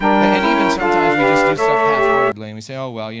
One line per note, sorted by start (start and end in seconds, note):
0.00 0.36 G3
0.00 0.40 D4
0.00 0.79 A#4
0.00 0.78 G5
0.36 0.75 C#4
0.36 0.77 E4
0.77 1.56 D4
0.77 1.16 F4
0.77 1.16 A4
0.77 1.56 F5
1.16 1.56 G4
1.16 1.55 B4
1.56 2.32 A3
1.56 1.94 A4
1.56 2.32 C#5
1.56 2.32 E5
1.94 2.32 G4